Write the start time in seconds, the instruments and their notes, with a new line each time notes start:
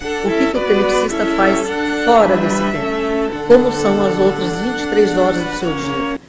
0.00 viola D4, cello D4, violin A4 F#5
0.25 cello C#4, viola E4, violin E5
0.53 cello B3, viola F#4, violin B4 D5
1.09 cello C#4, viola E4, violin A4 E5
1.65 viola D4, cello D4, violin F#5
2.20 cello G3, violin B4 E5
2.73 cello A3, viola C#4, violin A4
3.31 cello D3, viola D4, violin F#5
4.54 cello D4
5.38 violin B4
5.61 cello A#3, viola C#4, violin C#5